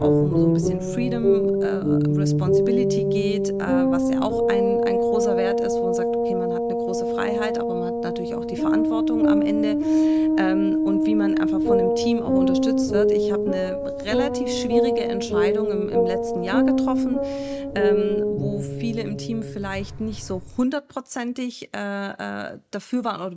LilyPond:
\new Staff \with { instrumentName = "tuba" } { \time 4/4 \tempo 4 = 98 d8 e8 fis4 g4 d4 | g2 c'4 ais4~ | ais1~ | ais2 dis'4 d'4 |
dis'2. ais4 | c'4 gis4 cis'4 b4 | ais4 gis4 ais4 c'4 | cis'4 gis4 cis2 | }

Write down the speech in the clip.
auch um so ein bisschen Freedom, äh, Responsibility geht, äh, was ja auch ein, ein großer Wert ist, wo man sagt, okay, man hat eine große Freiheit, aber man hat natürlich auch die Verantwortung am Ende ähm, und wie man einfach von einem Team auch unterstützt wird. Ich habe eine relativ schwierige Entscheidung im, im letzten Jahr getroffen, ähm, wo viele im Team vielleicht nicht so 100 hundertprozentig äh, äh, dafür waren oder